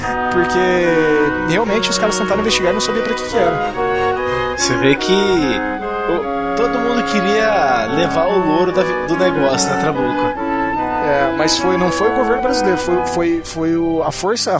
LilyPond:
<<
  \new Staff \with { instrumentName = "flute" } { \time 4/4 \tempo 4 = 145 fis'2 b'2 | cis''2 dis''2 | f''4 fis''4 gis''2 | fis''2. f''4~ |
f''2. fis''4 | a''4 gis''2 fis''4 | gis''4 a''2 gis''4~ | gis''4 fis''2 gis''4 | }
  \new Staff \with { instrumentName = "oboe" } { \time 4/4 dis'2 fis'2 | ais'2 b'2~ | b'4 cis''4 dis''4 cis''8 b'8 | ais'4 gis'4 c''4 cis''4~ |
cis''1~ | cis''4 d''4 cis''8 b'8 a'4 | b'4 a'4 b'2 | cis''2 b'2 | }
  \new Staff \with { instrumentName = "clarinet" } { \time 4/4 b2 dis'2 | fis'1 | gis'4 fis'2 f'4 | fis'4 dis'4 gis'2~ |
gis'2. cis'4 | fis'2 f'4 cis'4 | d'4 e'4 b4 e'4~ | e'2 dis'4 b4 | }
  \new Staff \with { instrumentName = "bassoon" } { \time 4/4 b,1 | fis2 b2 | ais8 gis8 ais4 b4 cis'4 | dis'4 c'4 gis4 cis'4~ |
cis'2. a8 gis8 | fis4 b4 cis'4 fis4 | b4 cis'4 dis'4 e'8 dis'8 | cis'8 b8 a4 b4 e4 | }
>>